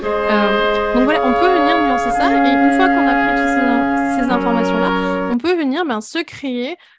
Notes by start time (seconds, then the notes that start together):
0.00 G#3 G#4 C5 D#5
1.08 C#3 C#5 F5
2.13 C#4 G#4
3.23 C#3
4.28 F#3 A#4 C#5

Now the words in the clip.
donc voilà, on peut venir nuancer ça. Et une fois qu'on a pris toutes ces, informations-là, on peut venir ben, se créer